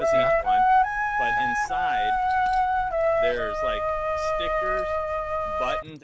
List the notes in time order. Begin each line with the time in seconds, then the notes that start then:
0.00 E5
0.44 F#5
0.83 G#5
1.67 F#5
2.91 E5
3.36 D#5